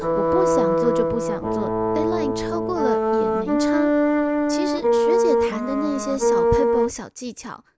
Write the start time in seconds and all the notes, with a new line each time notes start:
0.00 E3
1.40 A2
2.75 A3
3.45 D4
4.81 A#3
5.49 G#3
6.19 A#3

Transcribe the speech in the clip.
我不想做就不想做，Deadline 超过了也没差。其实学姐谈的那些小 pebble 小技巧。